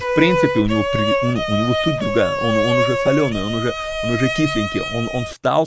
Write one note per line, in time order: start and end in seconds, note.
0.00 0.65 B4
0.68 1.35 C#5
1.35 1.99 D#5
1.99 3.31 C#5
3.31 5.31 D#5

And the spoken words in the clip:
в принципе, у него, при, ну, у него суть другая, он, он уже соленый, он уже, он уже кисленький, он, он стал